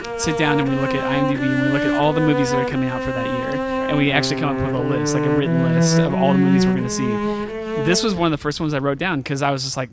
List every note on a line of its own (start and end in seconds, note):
0.00 0.67 A#3
0.67 1.35 C4
1.38 2.03 D4
2.03 2.71 B3
2.73 4.06 C4
4.06 4.74 C3
4.76 5.44 D3
5.44 6.09 E3
6.09 6.77 F#3
6.79 7.47 G#3
7.47 8.15 A3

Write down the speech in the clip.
sit down and we look at IMDb and we look at all the movies that are coming out for that year. Right. And we actually come up with a list, like a written list of all the movies we're going to see. This was one of the first ones I wrote down because I was just like,